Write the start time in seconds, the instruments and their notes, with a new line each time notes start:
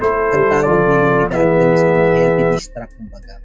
0.00 tuba A3, trombone E4, horn A4, trumpet C5
0.33 tuba G3
0.62 tuba F3, trombone F4, trumpet D5
1.30 tuba E3, trombone B3, horn G#4, trumpet E5